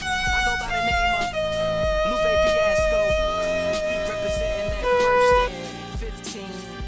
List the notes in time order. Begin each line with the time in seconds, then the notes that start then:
0.01 F#5
0.69 F5
1.33 D#5
4.82 B4